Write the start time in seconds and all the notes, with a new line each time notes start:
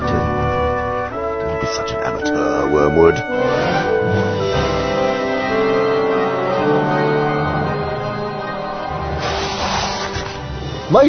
0.00 B3 F#4 B4 D5
1.10 C#4 E4 A4 E5
2.20 D4 F#5
2.77 C#4
3.26 B3 B4
3.86 A3
4.36 G3 E5
5.47 A3 C#4 A4
6.58 D3 A3 F#5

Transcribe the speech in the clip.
to him? Don't be such an amateur, Wormwood. My